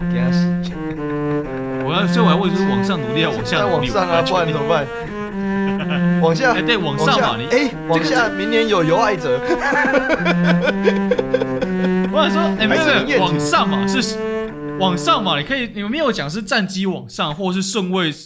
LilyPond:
\new Staff \with { instrumentName = "cello" } { \time 4/4 \tempo 4 = 124 f4. dis8 d4 c4 | f4 g4 a4 b4 | c'4 a4 ais8 gis8 g4 | f4 dis4 gis4 ais4 |
dis4 d'4 c'4 b4 | c'4 f4 g4 c4 | fis4 g4 c4 d4 | g4 a4 d2 | }